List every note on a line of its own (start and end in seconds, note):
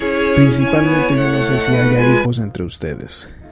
0.00 0.84 C#4
0.00 1.68 E4
0.00 0.57 G#4
0.00 0.54 C#5
0.58 1.70 C#5
0.58 1.15 G#5
0.84 1.12 B3
1.13 1.96 A3
1.13 1.97 F#5
1.70 1.97 D#4
1.70 2.26 B4
1.96 2.24 G#3
1.96 2.25 F4
1.96 2.26 G#5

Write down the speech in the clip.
Principalmente yo no sé si haya hijos entre ustedes.